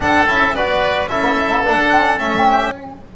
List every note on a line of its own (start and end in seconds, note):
0.00 0.27 D4
0.00 0.55 A4
0.00 0.28 F#5
0.27 0.53 C#4
0.27 0.54 E4
0.27 0.55 E5
0.53 1.08 B3
0.53 1.09 F#4
0.53 1.10 B4
0.53 1.08 D5
1.08 1.64 C#4
1.08 1.64 E4
1.08 2.47 A4
1.08 1.63 E5
1.64 2.18 D4
1.64 2.19 D4
1.64 2.19 F#5
2.18 2.71 A3
2.18 2.71 C#4
2.18 2.71 E5
2.48 2.71 G4